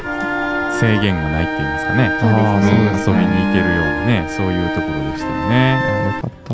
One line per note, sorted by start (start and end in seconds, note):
0.00 1.05 D4
0.00 1.03 F4
0.00 5.19 A#4
0.00 1.06 F5
1.05 3.10 D#4
1.05 3.12 D#4
1.05 3.12 G5
3.10 4.14 D4
3.10 4.16 F4
3.10 4.14 G#5
4.14 5.18 D#4
4.14 6.21 D#4
4.14 5.18 G5
5.18 6.21 C4
5.18 6.21 C5
5.18 6.21 A5